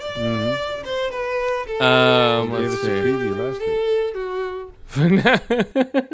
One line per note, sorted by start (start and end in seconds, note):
0.00 0.83 D5
0.84 1.10 C5
1.10 1.66 B4
1.66 2.49 A4
2.50 3.59 G4
3.59 4.14 A4
4.14 4.70 F#4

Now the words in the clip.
Mm-hmm. Um, Gave let's us see. a preview last week.